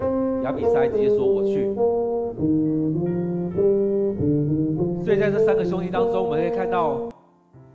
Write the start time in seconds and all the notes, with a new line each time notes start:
0.00 C4
0.62 A#3
0.91 G#3
1.20 G3
1.76 A#3
2.38 D#3
2.94 F3
3.55 G3
4.19 D3
4.47 D#3
4.78 F3
5.07 G3
5.34 A3
5.63 F3
5.95 A#3